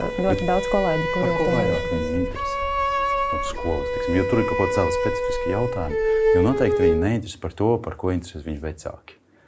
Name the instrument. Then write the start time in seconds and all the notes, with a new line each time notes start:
viola
0.00 B4
2.34 C#5
3.55 B4
5.90 A4
6.49 G#4